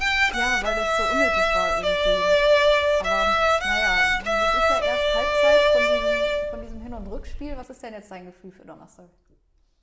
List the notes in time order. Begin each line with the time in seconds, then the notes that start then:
0.00 G5
0.33 F#5
0.65 E5
1.82 D5
3.04 E5
3.60 F#5
4.25 E5
4.81 D5